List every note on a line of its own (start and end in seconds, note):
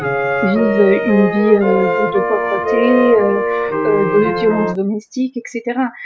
0.00 0.53 C#3
0.00 0.53 G#4
0.00 1.06 C#5
0.00 0.55 F5
0.55 1.07 F#3
0.55 1.08 A#4
0.55 1.60 D#5
1.06 1.61 G#3
1.06 1.61 G#4
1.06 1.32 C5
1.34 1.60 A#4
1.60 2.13 A3
1.60 3.70 F4
1.60 2.13 C5
1.60 2.12 F5
2.13 2.62 A#3
2.13 2.65 A#4
2.13 2.64 D5
2.62 3.14 A3
2.62 3.18 C5
2.62 3.17 D#5
3.17 3.69 A#3
3.17 4.23 A#4
3.17 3.71 D5
3.69 4.22 D#3
3.69 4.22 G4
3.69 4.75 C5
4.22 4.75 F3
4.22 4.49 F4
4.22 4.75 A4
4.49 4.75 D#4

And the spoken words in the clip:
vivent une vie euh, de, de pauvreté, euh, euh, de violence domestique, etc.